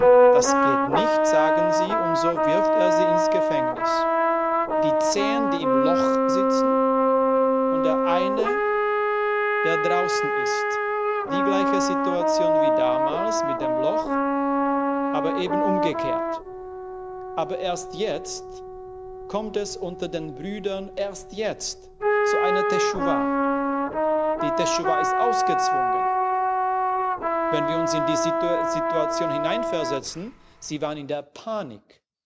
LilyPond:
\new Staff \with { instrumentName = "trombone" } { \time 4/4 \tempo 4 = 64 b8 cis'8 dis'4 e'8 dis'4. | e'4 dis'8 cis'8 c'2~ | c'4 gis'2. | cis'4 dis'4 e'8 dis'8 cis'4~ |
cis'8 d'8 e'8 fis'2~ fis'8~ | fis'2.~ fis'8 gis'8~ | gis'8 cis'4 dis'8 e'8 fis'4.~ | fis'4 e'2. | }